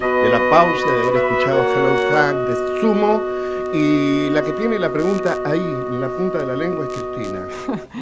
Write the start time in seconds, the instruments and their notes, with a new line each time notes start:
0.00 bassoon B2, clarinet F#4, saxophone B4, trumpet D#5
0.75 bassoon B3
1.13 trumpet E5
1.50 bassoon A#3, saxophone C#5, trumpet F#5
2.24 bassoon B3, saxophone B4, trumpet D#5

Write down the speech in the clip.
de la pausa de haber escuchado Hello Frank de Sumo. Y la que tiene la pregunta ahí, en la punta de la lengua, es Cristina.